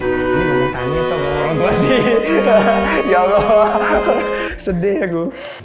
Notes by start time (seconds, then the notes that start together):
0.00 B2 D#4 F#4 B4
0.75 B3 F#4 B4 D#5
1.13 A#3
1.49 G#3 G#4
2.24 G3 A#4 C#5
3.00 G#3 G#4
3.73 C5